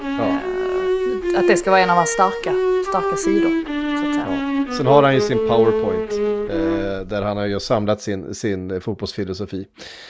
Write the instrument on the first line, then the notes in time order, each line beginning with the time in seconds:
viola
0.00 C#4
0.40 F#4
1.22 F4
1.64 A#4
2.43 F#4
2.85 G4
3.22 E4
3.67 D4
4.25 C#4
4.66 B3
4.84 A3
5.10 G#3
5.30 A3
6.07 G#3
6.52 E3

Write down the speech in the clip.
Ja. Eh, att det ska vara en av hans starka, starka sidor. Så att säga. Ja. Sen har han ju sin powerpoint. Eh, där han har ju samlat sin, sin fotbollsfilosofi.